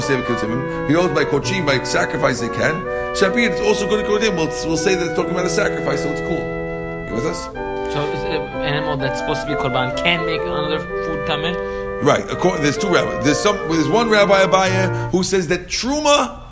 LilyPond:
<<
  \new Staff \with { instrumentName = "trumpet" } { \time 4/4 \tempo 4 = 127 d''4 cis''2 b'4~ | b'4 cis''4 d''4 dis''4~ | dis''2 fis''4 e''4~ | e''1 |
g''2~ g''8 a''8 g''4 | f''4 e''4 d''2~ | d''2 dis''4 f''8 dis''8 | d''4 c''2 ais'4 | }
  \new Staff \with { instrumentName = "horn" } { \time 4/4 cis''8 b'4. ais'4 fis'4~ | fis'1~ | fis'2. gis'4~ | gis'2. a'4 |
g'4 b'4 c''4 d''8 e''8~ | e''8 d''4 c''4. b'4~ | b'2 ais'4 c''4~ | c''8 ais'4. a'4 f'4 | }
  \new Staff \with { instrumentName = "trombone" } { \time 4/4 d'8 fis'8 g'8 cis'8 fis'8 e'8 d'4~ | d'4 cis'4 b2~ | b1~ | b2. c'4 |
d'2 e'4 d'4 | c'8 d'8 e'8 f'16 g'16 a'4 g'4~ | g'2. f'4~ | f'8 g'16 gis'16 g'4 f'8 dis'8 d'4 | }
  \new Staff \with { instrumentName = "tuba" } { \time 4/4 b4 e4 fis4 b,4 | b4 ais4 b2~ | b2 dis4 e4~ | e2. a4 |
b4 g4 c'4 b4 | a8 b8 c'8 a8 f4 g4~ | g2. a4 | ais4 dis4 f4 ais,4 | }
>>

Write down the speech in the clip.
sekir He holds by kochim, by sacrifice it can. Shabir, it's also good to kochim. We'll, we'll say that it's talking about a sacrifice, so it's cool. You with us? So an animal that's supposed to be korban can make another food tameh? Right. According, there's two rabbis. There's some. There's one rabbi Abaya who says that truma